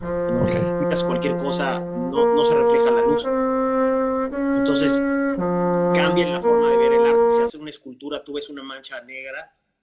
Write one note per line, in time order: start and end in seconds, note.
0.01 2.14 F3
2.14 3.21 A#3
3.22 4.30 C4
4.30 5.37 C#4
5.37 6.41 F3
6.41 7.49 A#3